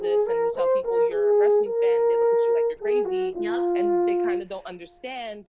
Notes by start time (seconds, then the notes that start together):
0.00 G#4
0.26 A#4
0.56 C5
0.84 A#4
1.10 G#4
1.65 A#4
2.81 G#4
3.05 F#4
3.35 F4